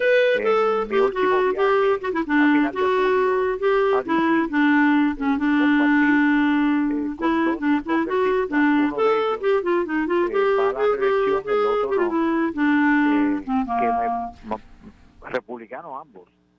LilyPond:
\new Staff \with { instrumentName = "clarinet" } { \time 4/4 \tempo 4 = 134 b'4 a'4 g'8 fis'4 g'8~ | g'8 fis'16 e'16 d'4 fis'2 | g'4 e'4 d'4. cis'8 | d'1 |
e'4 d'8 e'8 fis'4 d'4 | a'4 g'8 f'8 dis'8 f'8 g'4 | gis'8 g'4 gis'4 g'16 f'16 e'4 | d'2 c'8 ais4. | }